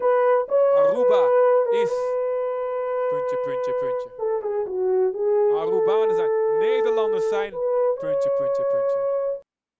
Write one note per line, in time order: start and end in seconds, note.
0.00 0.47 B4
0.48 0.94 C#5
0.94 1.65 B4
1.65 1.88 A#4
1.88 4.14 B4
4.18 4.42 A4
4.42 4.66 G#4
4.66 5.13 F#4
5.13 5.59 G#4
5.59 7.50 A4
7.52 7.97 B4
7.97 9.39 C#5